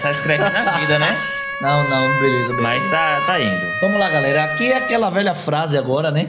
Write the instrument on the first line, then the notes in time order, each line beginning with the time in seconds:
trumpet
0.00 C#5
1.65 C5
2.50 C#5
3.33 D#5